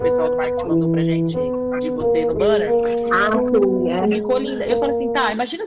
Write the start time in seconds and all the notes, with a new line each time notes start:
0.00 B3
0.67 E3
1.33 B3
2.00 A#3
2.34 G#3
2.66 A#3
3.32 B3
3.98 G#3
4.67 A#3